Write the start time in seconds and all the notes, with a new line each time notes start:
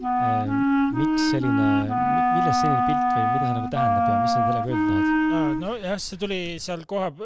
0.00 B3
0.45 C#4
0.92 D#4
1.38 C#4
1.86 B3
3.72 A#3
4.68 D#4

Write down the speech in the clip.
miks selline, millest selline pilt või mida see nagu tähendab ja mis sa sellega öelda tahad? nojah, see tuli seal koha,